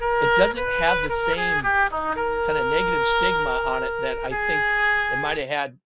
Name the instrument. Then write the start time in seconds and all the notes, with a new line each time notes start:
oboe
0.00 A#4
0.56 B4
1.09 A#4
1.36 G#4
1.63 G4
1.90 D#4
2.16 A#4
4.30 G#4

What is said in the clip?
it doesn't have the same kind of negative stigma on it that I think it might have had